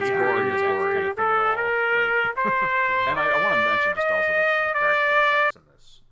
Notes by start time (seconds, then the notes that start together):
0.00 G4
1.17 A4
1.56 A#4
2.36 C5
3.15 D5
3.95 D#5
4.74 D5